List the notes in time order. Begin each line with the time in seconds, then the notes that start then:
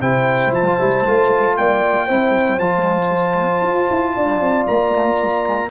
0.00 C3 E4 C5 G5
0.51 F3 A5
0.66 F4
0.79 G3 E4
1.05 A3 F4
1.56 A#3 D5 G5
2.06 C4 E4 C5
2.59 F3 F4 A5
3.62 F4
3.90 E4
4.15 D4 D5
4.40 C4
4.66 A#3 A#5